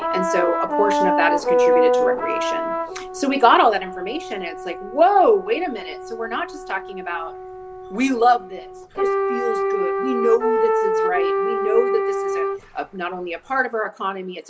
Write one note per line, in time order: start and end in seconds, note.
0.00 0.69 E4
0.69 1.42 D4
1.44 2.17 B3
2.19 2.88 E4
2.88 8.92 F#4
8.97 10.40 G4
10.40 11.13 A4
11.13 12.59 G4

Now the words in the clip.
and so a portion of that is contributed to recreation. So we got all that information, and it's like, whoa, wait a minute. So we're not just talking about we love this. This feels good. We know this is right. We know that this is a, a, not only a part of our economy, it's